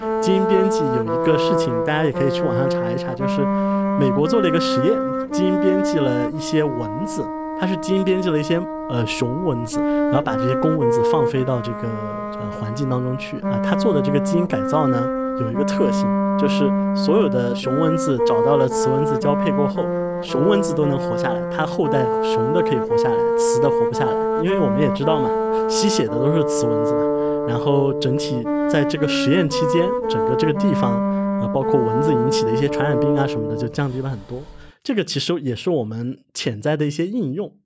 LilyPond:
\new Staff \with { instrumentName = "bassoon" } { \time 4/4 \tempo 4 = 57 a4 e4 f4 g4 | c'4 d'4 dis'2~ | dis'4~ dis'16 d'8 c'8 ais8 gis4~ gis16~ | gis8. g4 c'4 g4~ g16~ |
g8. c'8 ais8 a8 g8 f8 e8 f16~ | f8. a4 ais4 a8 g8 a16~ | a8. d2~ d16 d'8 cis'8 | b8 a8 g4 a4 d4 | }